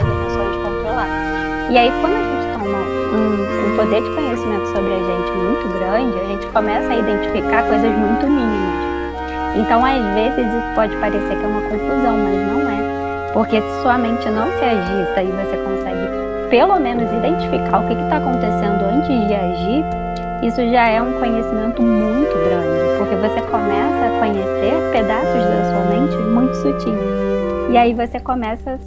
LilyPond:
<<
  \new Staff \with { instrumentName = "flute" } { \time 4/4 \tempo 4 = 69 d''4 g''4 f''4 dis''4~ | dis''4 d''2~ d''8 dis''8~ | dis''8 f''8 fis''8 gis''4 fis''4.~ | fis''8 gis''4 f''2~ f''8~ |
f''8 g''4 e''2 f''8~ | f''1 | e''4 d''4 e''4 f''4 | e''4 f''4 d''2 | }
  \new Staff \with { instrumentName = "violin" } { \time 4/4 ais'2. c''4~ | c''4 ais'2~ ais'8 gis'8~ | gis'4. ais'2~ ais'8~ | ais'8 gis'2. cis''8~ |
cis''4. c''2~ c''8~ | c''1~ | c''4. b'8 c''8 ais'8 gis'8 ais'8 | c''2. b'4 | }
  \new Staff \with { instrumentName = "clarinet" } { \time 4/4 f'4 dis'4 f'4 g'4 | f'2.~ f'8 dis'8~ | dis'8 cis'8 dis'8 f'4 dis'4.~ | dis'4. cis'2 gis'8~ |
gis'8 ais'4 g'8. ais'16 gis'8 g'8 a'8~ | a'1 | g'4 f'8 g'4. f'4 | g'4 gis'2 g'8 f'8 | }
  \new Staff \with { instrumentName = "double bass" } { \time 4/4 ais4 dis'4 d'4 c'4 | a4 ais2~ ais8 c'8~ | c'8 cis'4 d'4 dis'4.~ | dis'8 c'4 cis'2~ cis'8 |
c'8 ais4 c'2 f8~ | f1 | c'4 f'4 c'4 cis'4 | c'4 f2 g4 | }
>>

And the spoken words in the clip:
as emoções controlar. E aí, quando a gente toma um, um poder de conhecimento sobre a gente muito grande, a gente começa a identificar coisas muito mínimas. Então, às vezes, isso pode parecer que é uma confusão, mas não é. Porque se sua mente não se agita e você consegue pelo menos identificar o que está acontecendo antes de agir, isso já é um conhecimento muito grande, porque você começa a conhecer pedaços da sua mente muito sutis. E aí você começa